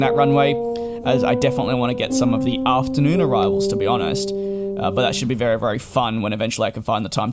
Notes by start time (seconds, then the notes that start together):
0.00 A#3
1.03 B3
2.08 C4
3.12 G3